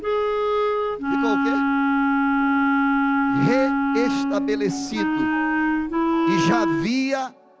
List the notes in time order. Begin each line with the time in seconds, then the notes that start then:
0.00 G#4
0.98 C#4
4.92 D#4
5.88 E4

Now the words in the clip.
Ficou o quê? Reestabelecido e já via